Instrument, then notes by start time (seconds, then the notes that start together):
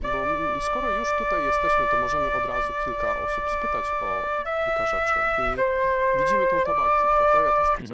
flute
0.03 D5
4.44 E5
5.57 C5
6.65 D5